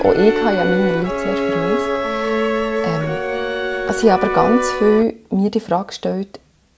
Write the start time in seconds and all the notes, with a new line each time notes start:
0.00 D4 F#4 A4 F#5
0.56 B4
1.03 C#4 G#4 C#5 E5
2.01 A3 A4
3.03 A#3 F#4 F#5
4.00 B3 B4 D5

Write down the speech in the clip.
Auch ich habe ja meine Leute sehr vermisst. Ähm, also ich habe aber ganz viel mir die Frage gestellt,